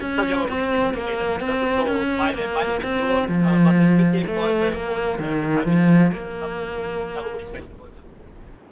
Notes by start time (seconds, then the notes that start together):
0.00 C#4
0.48 C4
0.94 A#3
1.40 C4
1.87 C#4
2.33 A#3
2.82 C4
3.28 F3
4.27 A3
4.72 A#3
5.18 D#3
5.65 F3
6.11 A#3